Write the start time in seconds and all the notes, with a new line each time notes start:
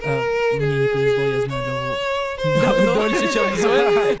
0.00 A#4
0.59 G#4
1.49 C#5
2.37 C5
2.98 C#5
3.56 G#4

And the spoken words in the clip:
А мне не повезло, я знаю Леву Давно. дольше, чем Зоя.